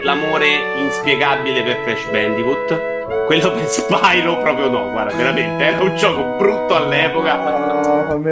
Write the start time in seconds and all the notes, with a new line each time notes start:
0.00 F#3 F#4 A4 C#5
0.51 D5
1.03 C#3 E4 E5
2.05 G#3 B4
3.04 A3 C#5 F#5
4.09 B3 D#4 B4
5.08 E3 E4 G#5
6.11 B3 D#4 F#5
7.12 F#3 C#4
7.62 A#4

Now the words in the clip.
l'amore inspiegabile per Crash Bandicoot. Quello per Spyro proprio no, guarda, veramente, era un gioco brutto all'epoca Oh,